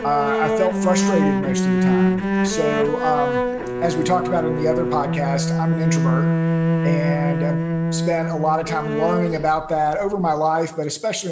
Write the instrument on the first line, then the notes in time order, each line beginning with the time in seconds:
cello
0.00 A3
0.70 G3
1.45 F#3
2.20 G3
2.49 A3
2.85 B3
3.62 B2
5.04 E3
8.66 A3